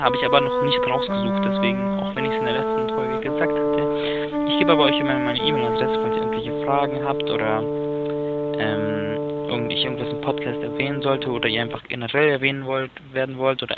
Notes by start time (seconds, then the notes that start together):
0.02 B3
1.06 G3
2.15 A3
3.22 D3
4.29 D4
5.36 A3
6.41 D3